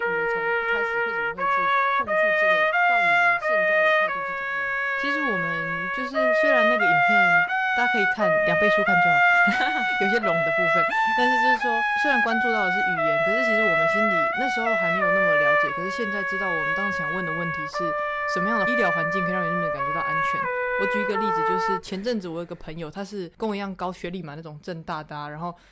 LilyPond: \new Staff \with { instrumentName = "trumpet" } { \time 4/4 \tempo 4 = 88 ais'2 cis''4 dis''4 | f''4 dis''4 cis''2~ | cis''4 dis''4 f''4 fis''4 | dis''4 f''4 fis''4 e''4 |
a''4 gis''4 fis''4 e''4~ | e''4 fis''8 e''8 d''4 cis''4~ | cis''2 d''2~ | d''4 cis''4 b'4 a'4 | }